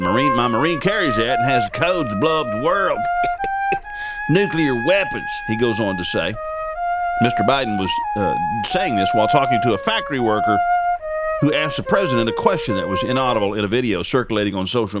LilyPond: \new Staff \with { instrumentName = "flute" } { \time 4/4 \tempo 4 = 142 c''4 cis''4 dis''4 f''4 | dis''2. f''4 | g''4 gis''2.~ | gis''2. dis''4 |
f''2 fis''8 ais''8 gis''4~ | gis''8 fis''8 f''2 cis''4 | fis''8 f''4. dis''4 cis''4 | c''4 ais'4 c''2 | }